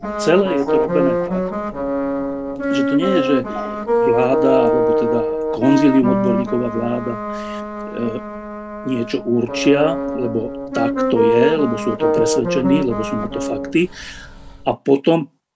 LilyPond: \new Staff \with { instrumentName = "bassoon" } { \time 4/4 \tempo 4 = 140 gis4 cis8 dis8 f4 fis8 gis8 | cis2 cis'4 c'4 | gis4 ais4 dis2~ | dis4 dis'4 g4 gis4~ |
gis1~ | gis2 cis2~ | cis4 cis'8 c'8 ais4 gis4 | dis4 f8 fis8 gis4 cis4 | }